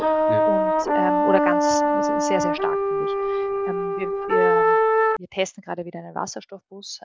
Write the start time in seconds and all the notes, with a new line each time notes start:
0.00 D#4
0.87 D4
2.58 G4
4.29 A4